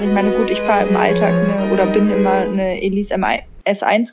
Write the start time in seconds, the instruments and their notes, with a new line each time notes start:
0.00 cello B3, viola F#4, violin B4 D#5
0.51 cello G#3, viola G#4
0.79 cello F#3
1.07 cello F3, violin C#5
1.54 cello G3, viola D#4, violin A#4 D#5
2.07 cello G#3, violin G#4 B4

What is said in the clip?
Ich meine, gut, ich fahre im Alltag eine oder bin immer eine Elise M1, S1